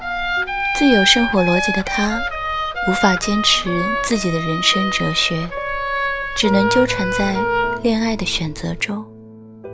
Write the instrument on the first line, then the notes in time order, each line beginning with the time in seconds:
oboe
0.00 F5
0.46 G5
1.37 G#5
1.85 G5
2.09 F5
2.30 D#5
2.74 F5
3.21 D#5
3.65 C#5
4.10 D#5
5.50 C#5
6.42 A#4
6.87 B4
7.34 A#4